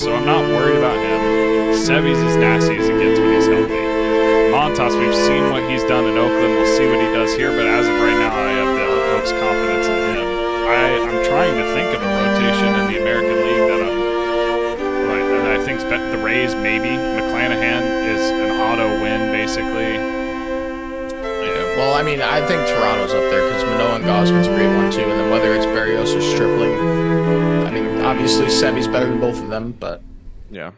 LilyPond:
<<
  \new Staff \with { instrumentName = "violin" } { \time 4/4 \tempo 4 = 65 d''4 c''4 b'4 a'4 | c''4 d''4 c''2 | f''4 e''4 f''4 d''4 | f''4 g''4 c''4 d''4 |
g''1~ | g''2. e''4 | f''4 e''4 d''4 c''4 | b'2 a'2 | }
  \new Staff \with { instrumentName = "violin" } { \time 4/4 a'2 gis'4 e'4 | a'4 b'4 a'2~ | a'8 b'8 c''2 ais'4 | c''8 d''4. c''4 ais'4 |
g'4 c''2.~ | c''1 | d''4 c''8 b'8 a'2~ | a'4 gis'4 e'2 | }
  \new Staff \with { instrumentName = "viola" } { \time 4/4 f'4 e'2 c'4 | e'4 f'4 e'2 | f'4 g'4 f'2~ | f'4 ais4 f'2 |
d'4 e'2.~ | e'2. a'4 | g'2 f'4 e'4 | f'4 e'8 d'8 c'2 | }
  \new Staff \with { instrumentName = "cello" } { \time 4/4 d4 a4 e4 a,4 | a4 gis4 a2 | d'4 c'8 ais8 a4 ais4 | a4 g4 a4 ais4 |
b4 c'2.~ | c'1 | b4 c'4 f8 g8 a4 | d4 e4 a,2 | }
>>